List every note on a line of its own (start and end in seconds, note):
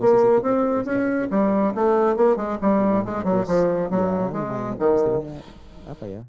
0.00 0.42 A#3
0.42 0.85 C4
0.85 1.28 C#4
1.30 1.74 G3
1.74 2.16 A3
2.16 2.36 A#3
2.36 2.58 G#3
2.61 3.04 G3
3.04 3.24 G#3
3.24 3.45 F#3
3.46 3.90 F3
3.90 4.32 F#3
4.32 4.75 G#3
4.79 5.22 D#3